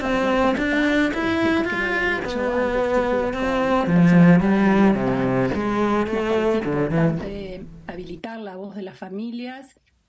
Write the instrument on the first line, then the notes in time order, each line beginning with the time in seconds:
cello
0.00 C4
0.57 D4
1.14 E4
1.64 F4
2.24 B3
3.33 C4
3.87 F3
4.40 G3
4.94 C3
5.54 G#3
6.06 A3
6.65 D3
6.90 E3